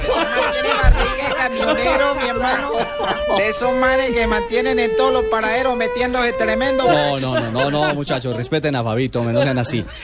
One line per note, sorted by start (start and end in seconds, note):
0.00 0.90 D5
0.92 2.71 C5
2.73 3.61 D5
3.61 4.06 C5
4.06 4.50 A#4
4.50 5.39 A4
5.39 6.28 B4
6.28 7.18 C5